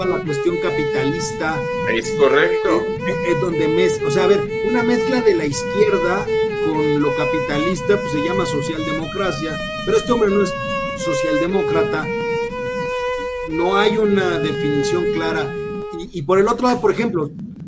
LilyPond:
\new Staff \with { instrumentName = "violin" } { \time 4/4 \tempo 4 = 120 fis'8 gis'8 a'2 b'4 | a'2 b'4 a'4 | gis'4 a'2 b'4~ | b'8 a'8 gis'8 a'8 b'4 cis''8 b'8~ |
b'4. cis''8 dis''2~ | dis''8 cis''4. c''4 gis'4 | ais'4 b'2 ais'4 | gis'1 | }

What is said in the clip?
a la cuestión capitalista. Es correcto. Es, eh, donde mes, o sea, a ver, una mezcla de la izquierda con lo capitalista, pues se llama socialdemocracia, pero este hombre no es socialdemócrata, no hay una definición clara. Y, por el otro lado, por ejemplo,